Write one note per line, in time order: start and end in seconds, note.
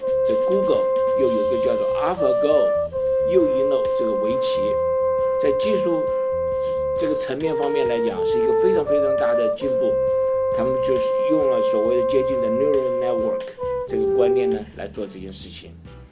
0.00 2.16 C5
2.16 2.88 D5
2.91 7.42 C5
7.42 8.14 A#4
8.14 8.86 A4
8.86 9.58 D5
9.59 13.57 C5
13.57 13.89 B4
13.89 14.61 G4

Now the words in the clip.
这 Google 又有一个叫做 AlphaGo，又赢了这个围棋。在技术这个层面方面来讲，是一个非常非常大的进步。他们就是用了所谓的接近的 neural network 这个观念呢来做这件事情。